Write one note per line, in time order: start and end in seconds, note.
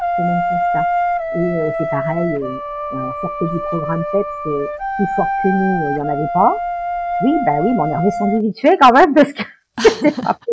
0.00 1.18 F5
1.18 2.38 E5
2.41 4.78 D5
4.78 5.98 G5
6.02 8.41 F5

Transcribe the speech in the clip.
ce même constat. Et euh, c'est pareil, on sortait du programme PEPS plus fort que nous, il y en avait pas. Oui, bah oui, mais on est redescendu vite fait quand même parce que.